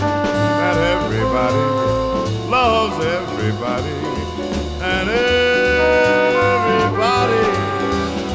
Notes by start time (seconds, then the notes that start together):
0.00 D4
1.19 C4
2.31 F4
5.77 D#4
6.34 F4
6.93 G4